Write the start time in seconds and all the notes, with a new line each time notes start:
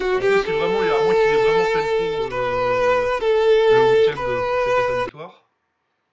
0.00 F#4
0.21 G4
0.45 A4
2.30 B4
3.20 A4
4.15 B4